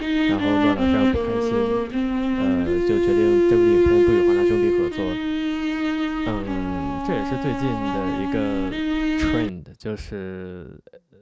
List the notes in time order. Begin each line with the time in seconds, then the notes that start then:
0.00 D#4
0.39 D4
0.76 C4
1.14 A#3
1.92 C4
2.65 F4
4.91 D#4
6.46 C#4
8.71 D#4